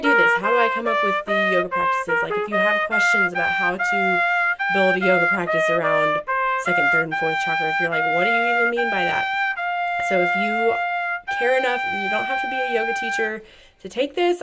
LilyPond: \new Staff \with { instrumentName = "trumpet" } { \time 4/4 \tempo 4 = 144 ais'4 c''4 d''4 dis''4 | c''4 ais'8 gis'8 dis''4 f''4 | g''4 f''2 g''4 | f''4 dis''4 d''4 c''4 |
f''4 g''2 f''4~ | f''4 g''2 f''4~ | f''2. g''4~ | g''1 | }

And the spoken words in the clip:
do this, how do I come up with the yoga practices? Like if you have questions about how to build a yoga practice around second, third, and fourth chakra, if you're like, what do you even mean by that? So if you care enough, you don't have to be a yoga teacher to take this.